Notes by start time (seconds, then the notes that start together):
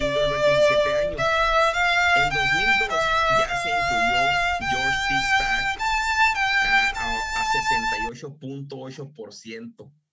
0.00 D5
1.17 E5
1.73 F5
2.30 G5
2.90 E5
3.47 F5
4.60 G5
5.79 A5
6.35 G5
6.94 A5